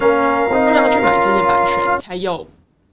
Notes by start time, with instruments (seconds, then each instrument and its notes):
0.00 tuba A#3, trombone C#4, horn A#4, trumpet F5
0.49 tuba C4, trombone D#4
1.02 tuba C#4, trombone F4